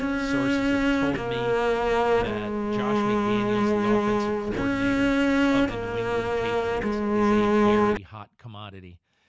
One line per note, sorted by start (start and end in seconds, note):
0.00 1.13 C#4
1.15 2.25 A#3
2.25 4.51 G#3
4.57 5.69 C#4
5.69 6.82 A#3
6.83 7.96 G#3